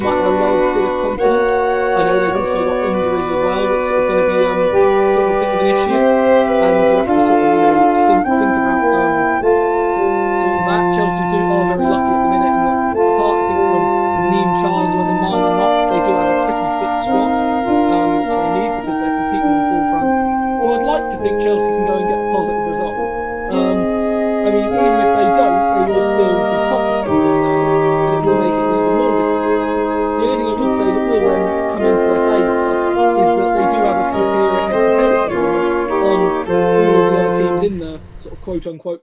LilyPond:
<<
  \new Staff \with { instrumentName = "flute" } { \time 4/4 \tempo 4 = 51 b'4 fis''4 d''2~ | d''4 e''4 f''4 g''4 | a''2 g''4 a''4~ | a''4 f''2. |
g''2 gis''2 | dis''4 f''4 dis''4 cis''4 | c''2 dis''2 | f''4 dis''4 cis''4 c''4 | }
  \new Staff \with { instrumentName = "violin" } { \time 4/4 fis'4 cis''4. b'4.~ | b'4 c''8 b'8 a'4 c''4~ | c''1~ | c''4 d''8 c''8 ais'2~ |
ais'4 c''2. | gis'2 ais'4 g'4 | gis'2 g'4 f'4~ | f'4 ais'8 c''8 f'8 g'8 a'4 | }
  \new Staff \with { instrumentName = "saxophone" } { \time 4/4 d'4 fis'2. | g'2 f'4 e'4 | f'2 e'4 f'4~ | f'8 dis'8 d'4. dis'8 f'8 d'8 |
dis'1~ | dis'4 cis'4 ais4 dis'4~ | dis'2~ dis'8 cis'8 c'4 | ais8 cis'4 c'8 cis'8 dis'8 f'4 | }
  \new Staff \with { instrumentName = "tuba" } { \time 4/4 b4 ais4 b2 | g4 c'4 d'4 c'8 ais8 | a8 g8 f4 c'4 a8 g8 | f4 ais4. c'8 d'8 ais8 |
dis'8 d'8 c'8 ais8 gis4. ais8 | c'4 cis'4 g4 dis4 | gis2 c'8 ais8 a4 | ais4 g8 a8 ais4 f4 | }
>>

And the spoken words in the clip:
might have a lower bit of confidence. I know they've also got injuries as well that's sort of going to be um sort of a bit of an issue, and you have to sort of you know think think about um sort of that. Chelsea do are very lucky at the minute, and apart I think from Niamh Charles who has a minor knock, they do have a pretty fit squad, um, which they need because they're competing on full fronts. So I'd like to think Chelsea can go and get a positive result. Um, I mean, even if they don't, they will still be top of the WSL, but it will mm-hmm. make it an even more difficult one. The only thing I mm-hmm. would say that will then come into their favour is that they do have a superior head to head at the moment on all of the other teams in the sort of quote unquote